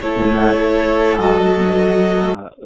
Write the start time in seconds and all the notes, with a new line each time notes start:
0.00 A3 E4 A4 C#5
1.18 F#3 F#4 D#5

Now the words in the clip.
in that um, you know uh,